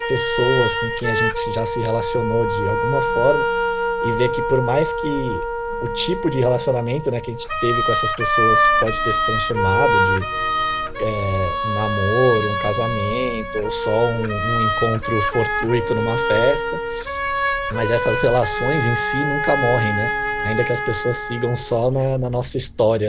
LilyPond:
\new Staff \with { instrumentName = "oboe" } { \time 4/4 \tempo 4 = 88 ais'4. a'8 ais'2~ | ais'1~ | ais'2. dis''4 | d''4 dis''4 ais'4 dis''4 |
cis''1 | ais'4 dis''4 cis''8 gis'8 ais'4~ | ais'4 cis''4 b'4 gis'4~ | gis'1 | }